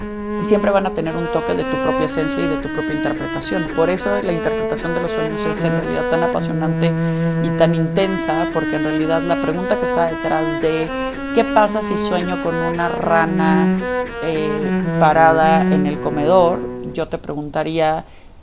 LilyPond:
\new Staff \with { instrumentName = "cello" } { \time 4/4 \tempo 4 = 113 gis2 ais4 c'4 | cis'4 dis'4 e'8 dis'8 cis'8 b8 | a4 b8 a8 gis8 e8 b4 | e2. e'4 |
dis'4 cis'4 b4 e'4 | ais8 c'8 cis'4 gis4 cis'8 b8 | ais8 gis8 fis4 b8 ais8 gis8 fis8 | e8 cis8 fis4 b,2 | }